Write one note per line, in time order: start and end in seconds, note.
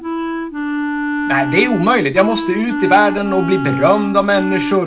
0.00 0.50 E4
0.50 2.11 D4
2.11 2.65 E4
2.65 3.19 D4
3.20 4.27 C#4
4.29 4.79 D4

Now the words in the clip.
Nej, det är omöjligt. Jag måste ut i världen och bli berömd av människor.